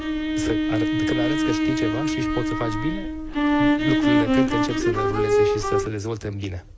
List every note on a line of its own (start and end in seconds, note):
0.00 3.32 D#4
3.34 3.79 D4
3.79 4.02 D#4
4.02 4.25 D4
4.25 4.48 C4
4.49 4.70 D4
4.70 4.81 D#4
4.82 4.94 F4
4.94 5.14 G4
5.14 5.59 G#4
5.62 5.85 G4